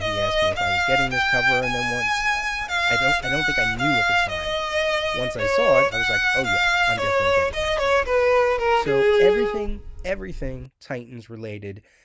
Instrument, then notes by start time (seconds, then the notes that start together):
violin
0.00 D#5
0.56 F5
1.11 G5
1.62 G#5
2.68 F5
3.22 F#5
3.78 F5
4.28 D#5
5.38 C#5
5.91 F#5
6.44 F5
6.97 C#5
7.53 D#5
7.78 C#5
8.05 B4
8.58 A#4
8.85 G#4